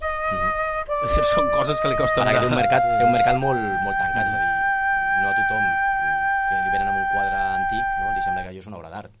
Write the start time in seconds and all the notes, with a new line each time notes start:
0.00 D#5
0.87 D5
1.65 D#5
2.55 F5
3.40 G5